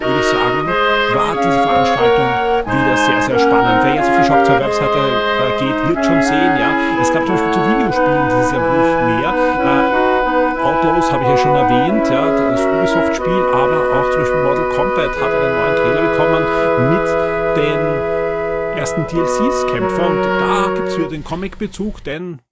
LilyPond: <<
  \new Staff \with { instrumentName = "flute" } { \time 4/4 \tempo 4 = 91 dis''2 f''4 fis''4 | gis''4 fis''4 f''4 dis''4~ | dis''4 e''8 fis''8 gis''4 fis''4~ | fis''4 gis''4 fis''2 |
gis''4 fis''4 e''2 | dis''2. e''4~ | e''1~ | e''4 dis''4 cis''2 | }
  \new Staff \with { instrumentName = "oboe" } { \time 4/4 ais'4 c''8. dis''16 cis''2 | c''4 ais'4 gis'8 ais'8 c''4~ | c''4 gis'2 cis''4 | b'1~ |
b'2. ais'4 | b'1~ | b'1~ | b'2 ais'2 | }
  \new Staff \with { instrumentName = "clarinet" } { \time 4/4 fis'4 gis'2 ais'4 | dis'4 cis'8 dis'8 f'8 g'8 gis'4~ | gis'8 dis'8 cis'8 dis'8 e'2 | dis'4 e'4 dis'8 e'8 fis'8 dis'8 |
e'4 fis'8 dis'8 e'8 gis'8 fis'8 e'8 | fis'2. gis'4~ | gis'1~ | gis'4 fis'2. | }
  \new Staff \with { instrumentName = "bassoon" } { \time 4/4 dis'4 gis4 cis'8 c'8 ais4 | gis4 ais8 c'8 cis'4 gis4~ | gis4 cis'4. b8 a4 | b4 e4 b8 cis'8 dis'8 b8 |
e'4 b4 cis'2 | b2. e4~ | e1~ | e4 b4 fis2 | }
>>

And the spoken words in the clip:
würde ich sagen, war diese Veranstaltung wieder sehr, sehr spannend. Wer jetzt auf die Shock 2 Webseite äh, geht, wird schon sehen, ja. Es gab zum Beispiel zu Videospielen dieses Jahr ruhig mehr. Äh, Outlaws habe ich ja schon erwähnt, ja, das Ubisoft-Spiel, aber auch zum Beispiel Model Combat hat einen neuen Trailer bekommen mit den ersten DLCs-Kämpfer und da gibt's wieder den Comic-Bezug, denn